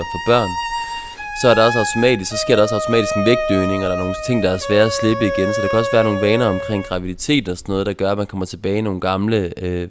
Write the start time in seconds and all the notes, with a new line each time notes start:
0.00 A#5
1.17 G#5
2.30 D#5
4.60 C#5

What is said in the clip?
og får børn, så er der også automatisk, så sker der også automatisk en vægtdøgning, og der er nogle ting, der er svære at slippe igen, så der kan også være nogle vaner omkring graviditet og sådan noget, der gør, at man kommer tilbage i nogle gamle, øh,